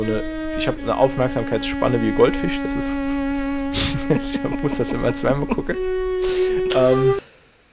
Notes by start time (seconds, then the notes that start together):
0.00 D#4
0.76 C#4
5.72 F#4
6.86 G4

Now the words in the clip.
eine, ich habe eine Aufmerksamkeitsspanne wie Goldfisch. Das ist, ich muss das immer zweimal gucken. Ähm,